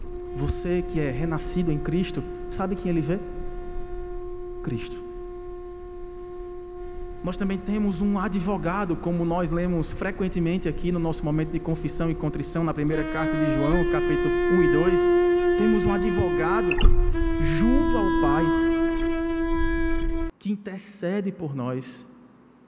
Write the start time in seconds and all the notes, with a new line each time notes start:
0.03 F4
12.91 D#4
13.72 F4
17.13 E4